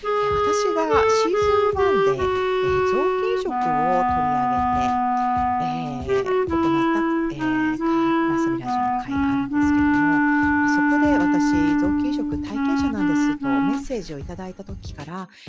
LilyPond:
\new Staff \with { instrumentName = "clarinet" } { \time 4/4 \tempo 4 = 139 gis'2 a'4 gis'4 | g'4 fis'2. | b1~ | b2 g'8 fis'8 e'4~ |
e'4 dis'4 e'2 | b4 cis'4 d'2~ | d'1~ | d'4 cis'4 d'4 cis'4 | }